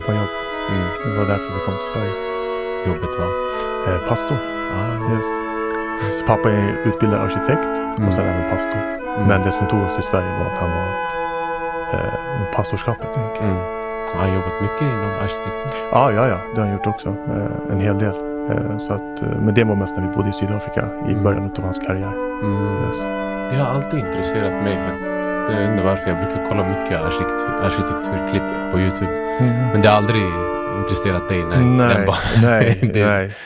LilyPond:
<<
  \new Staff \with { instrumentName = "flute" } { \time 4/4 \tempo 4 = 60 e''2. dis''4 | e''4 cis''4 b'4 a'4 | e''4 fis''4 gis''2~ | gis''4 e''2.~ |
e''8 fis''16 g''16 fis''2.~ | fis''2. e''4~ | e''4 d''8 e''4. d''4 | e''2 d''2 | }
  \new Staff \with { instrumentName = "oboe" } { \time 4/4 b'4 cis''2 b'4~ | b'4 a'4. gis'8 e'4 | gis'4 b'2.~ | b'4 cis''2.~ |
cis''4 a'2.~ | a'2 b'2 | a'2~ a'8 g'8 f'4 | ais'4 a'2. | }
  \new Staff \with { instrumentName = "clarinet" } { \time 4/4 gis'2 fis'2 | e'2. cis'4 | e'4 dis'4 e'2~ | e'1~ |
e'4 d'2.~ | d'1 | cis'4 d'4 cis'4 d'4~ | d'4. cis'8 f'2 | }
  \new Staff \with { instrumentName = "bassoon" } { \time 4/4 e'8 dis'8 cis'8 b8 ais4 b8 a8 | gis4 a4 e4 a4 | cis'4 b8 a8 gis8 fis8 e4~ | e4 a2.~ |
a4 d2. | d'4. cis'8 b8 a8 g4 | a8 g8 fis8 g8 a4 ais8 a8 | g4 a4 d2 | }
>>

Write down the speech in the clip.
Pappa jobb. Mm. Det var därför vi kom till Sverige. Jobbet var? Eh, pastor. Ah. Yes. Så pappa är utbildad arkitekt Mm. och sen även pastor. Mm. Men det som tog oss till Sverige var att han var eh, pastorskapet egentligen. Mm. Har han jobbat mycket inom arkitektur? Ja, ja, ja, det har han gjort också. Eh, en hel del. Eh, så att, eh, men det var mest när vi bodde i Sydafrika i Mm. början av hans karriär. Mm. Yes. Det har alltid intresserat mig faktiskt. Jag undrar varför. Jag brukar kolla mycket arkitektur, arkitekturklipp på Youtube. Men det har aldrig intresserat dig? Nej, Nej, nej, det, nej.